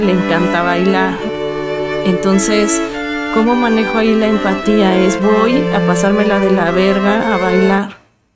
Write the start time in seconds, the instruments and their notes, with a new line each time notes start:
0.00 cello G3, viola D4, violin B4 E5
0.59 cello A3, viola C#4, violin A4
1.16 cello D3, viola F#4, violin D5
2.32 cello C#4, viola E4, violin E5
2.88 viola D4, cello D4, violin F5
3.45 cello B3, violin G4 G5
4.03 cello C4, viola C4, violin E5
4.32 viola D4
4.63 cello A3, viola E4, violin C5
4.91 violin F5
5.21 cello G3, viola G4, violin E5
5.48 cello F3, viola A4, violin D5
6.07 cello G3, viola G4, violin B4
6.65 cello C4, violin C5 E5
7.19 cello A3, viola A4, violin F#5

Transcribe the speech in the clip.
le encanta bailar. Entonces, ¿cómo manejo ahí la empatía? Es voy a pasármela de la verga a bailar.